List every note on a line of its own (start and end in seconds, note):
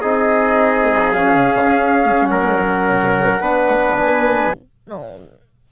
0.00 1.14 C4
0.00 1.15 D#4
0.00 2.27 G#4
0.00 1.13 D#5
1.13 2.27 C#4
1.13 3.40 C#4
1.13 2.26 F5
2.26 3.40 F#3
2.26 3.41 A#4
2.26 3.96 F#5
3.40 4.54 B3
3.40 4.54 D4
3.40 4.54 B4
3.98 4.54 G#5